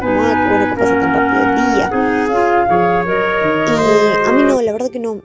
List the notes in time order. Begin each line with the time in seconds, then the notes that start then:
0.00 B3 D#4 B4 G#5
0.75 A#3 C#4 A#4
0.81 F#5
1.90 C4 D#4 G#4
2.27 C#4 F4 F5
2.67 F3 G#4 C#5
3.05 F#3 A#4 D#5
3.40 D#3
3.77 G#3 C5
3.83 G#4
4.20 F#4